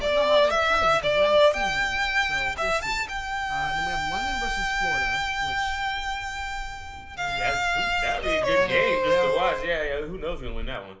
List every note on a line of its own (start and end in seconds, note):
0.00 0.50 D5
0.50 1.01 E5
1.03 1.53 D5
1.53 2.55 G5
2.57 2.81 E5
2.81 3.07 A5
3.08 7.16 G5
7.16 8.19 F5
8.22 8.43 D#5
8.43 8.69 C#5
8.69 9.71 C5